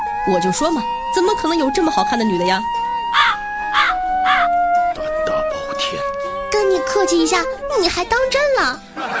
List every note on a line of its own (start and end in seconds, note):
0.00 0.55 G#5
0.56 1.66 A#5
1.66 2.19 G#5
2.19 3.30 A#5
3.30 3.85 G#5
3.87 4.38 F#5
4.38 4.93 F5
4.96 5.50 D#5
5.50 6.60 C#5
6.60 7.15 C5
7.17 7.42 A#4
7.42 7.55 C5
7.59 7.73 C#5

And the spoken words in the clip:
我就说嘛，怎么可能有这么好看的女的呀？胆大包天，跟你客气一下，你还当真了？